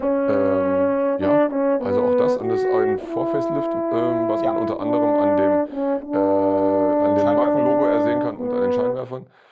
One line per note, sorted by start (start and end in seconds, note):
0.00 1.20 C#4
1.20 1.50 D4
1.50 1.79 C#4
1.79 2.39 B3
2.40 3.00 F#4
3.02 4.79 E4
4.79 5.69 D4
5.70 6.00 C#4
6.01 8.37 D4
8.37 8.97 B3